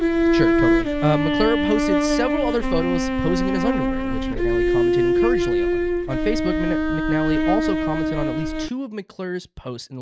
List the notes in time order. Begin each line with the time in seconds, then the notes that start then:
0.00 E4
0.84 D4
2.60 C4
4.38 F4
6.08 D#4